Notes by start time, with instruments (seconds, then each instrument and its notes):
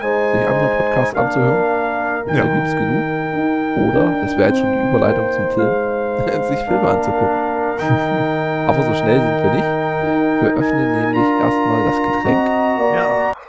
0.00 tuba G#3, trombone D#4, horn C5, trumpet G#5
1.14 tuba A#3, trombone D4, horn A#4, trumpet F5
2.22 tuba D#3, trombone D#4, trumpet G5
3.33 tuba D#4
3.93 tuba D4
4.47 tuba C4, horn C5
5.02 tuba A#3
5.57 tuba G#3, trumpet F5
6.66 tuba A#3, trombone D4, horn A#4
7.78 tuba D#3, trombone D#4, trumpet G5
10.02 tuba D#4
10.59 trumpet G#5
11.12 tuba D4, trombone F4, trumpet A#5
12.24 tuba C4, trombone F#4, horn D#5
12.76 tuba A#3, horn D5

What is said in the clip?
sich andere Podcasts anzuhören. ja. Da gibt es genug. Oder, das wäre jetzt schon die Überleitung zum Film, sich Filme anzugucken. Aber so schnell sind wir nicht. Wir öffnen nämlich erstmal das Getränk. Ja.